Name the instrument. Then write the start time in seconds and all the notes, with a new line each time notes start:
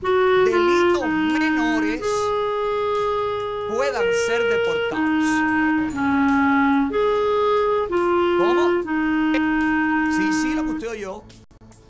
clarinet
0.02 F#4
0.50 F4
0.99 D#4
1.99 G#4
3.95 A#4
4.92 D#4
5.92 C#4
6.90 G#4
7.89 F4
8.83 D#4